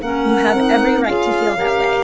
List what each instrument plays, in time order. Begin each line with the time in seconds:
0.00 tuba A#3, clarinet C#4, saxophone A#4, violin F#5
0.53 tuba C4, clarinet D#4
1.03 tuba C#4, clarinet F4, saxophone G#4, violin F5
1.55 clarinet G4, saxophone A#4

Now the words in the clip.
You have every right to feel that way.